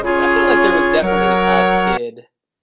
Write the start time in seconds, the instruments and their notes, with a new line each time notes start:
0.00 bassoon C#3, clarinet F4, oboe G#4, flute C#5
1.00 bassoon F#3, clarinet A#4, oboe C#5, flute F#5